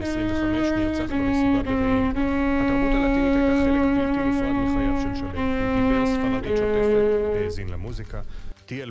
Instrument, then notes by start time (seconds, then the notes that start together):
viola
0.00 D#4
1.10 C#4
1.64 C4
2.14 C#4
5.34 C4
6.45 G#3